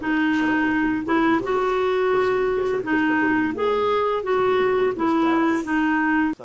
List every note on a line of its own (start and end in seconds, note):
0.01 1.05 D#4
1.05 1.41 E4
1.43 2.83 F#4
2.83 3.53 D#4
3.54 4.23 G#4
4.23 4.93 F#4
4.95 5.63 E4
5.63 6.33 D#4